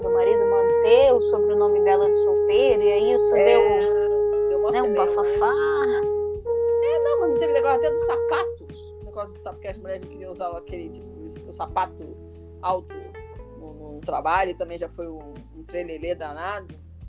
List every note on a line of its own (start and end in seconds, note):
0.00 1.07 A#4
1.07 6.42 G#4
6.45 8.59 A#4
8.59 13.94 G#4